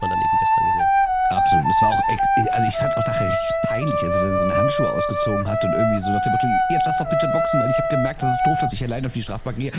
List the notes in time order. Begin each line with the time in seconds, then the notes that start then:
0.00 A5
0.78 G5
1.06 F#5
1.34 G5
1.63 A5
1.90 G5
2.02 A5
2.17 G5
2.43 F#5
2.72 E5
3.80 D5
5.44 E5
6.00 F#5
7.04 E5
8.18 F#5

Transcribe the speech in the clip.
man dann eben gestern gesehen. Absolut. Das war auch, also ich fand es auch nachher richtig peinlich, als er so eine Handschuhe ausgezogen hat und irgendwie so nach dem Motto, jetzt lass doch bitte boxen, weil ich habe gemerkt, das ist doof, dass ich allein auf die Strafbank gehe.